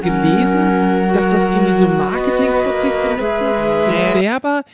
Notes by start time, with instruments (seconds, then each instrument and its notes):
0.00 cello F#3, clarinet C#4, viola A#4, flute F#5
1.05 clarinet F#4
2.11 cello B3, viola B4, flute D#5
2.64 cello A#3
3.17 cello G#3, clarinet G#4, flute E5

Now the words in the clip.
gelesen, dass das irgendwie so Marketing-Fuzis benutzen, so Nee. Werber.